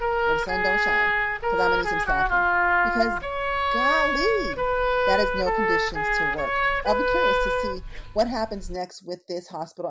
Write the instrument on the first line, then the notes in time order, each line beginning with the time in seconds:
oboe
0.00 A#4
0.48 G#4
1.42 A#4
1.84 G#4
2.06 F#4
2.29 F4
3.21 C#5
4.56 B4
5.45 A4
5.94 G#4
6.37 C#5
6.84 B4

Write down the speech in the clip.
where the sun don't shine, because I'm gonna need some staffing. Because golly, that is no conditions to work. I'll be curious to see what happens next with this hospital.